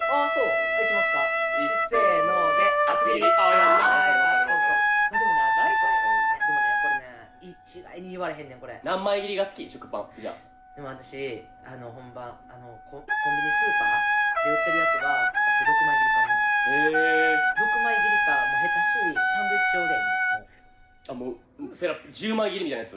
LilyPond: \new Staff \with { instrumentName = "trumpet" } { \time 4/4 \tempo 4 = 94 e''2. d''4~ | d''4 e''4 fis''4 gis''4 | a''2 gis''4 fis''4~ | fis''1~ |
fis''1~ | fis''8 gis''2 e''4 fis''8 | gis''8 a''4 gis''4 fis''4 gis''8~ | gis''2 fis''2 | }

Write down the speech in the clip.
ああそう、ういきますか？い一斉ので厚切り。あやった。あーやっぱそうそう。まあでもな大体いやでもねこれね一概に言われへんねんこれ。何枚切りが好き？食パン。じゃ でも私あの本番あのココンビニスーパーで売ってるやつは私6枚切り買うねん。あへえ6枚切りかもう下手しサンドイッチ用でねも あもうペラ10枚切りみたいなやつ？